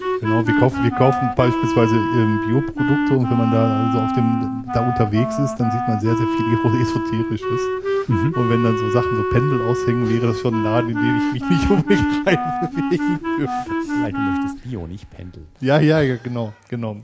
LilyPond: \new Staff \with { instrumentName = "clarinet" } { \time 4/4 \tempo 4 = 132 fis'8 e'8 d'8 cis'8 b4 e'4~ | e'2 d'4 c'4~ | c'2~ c'16 b4 a8.~ | a16 b4 e'2~ e'8.~ |
e'16 fis'4 g'8 e'8 fis'4.~ fis'16~ | fis'2. e'4 | d'4 cis'4 d'4 b4 | cis'8 d'8 e'8 b8 e'8 d'8 cis'4 | }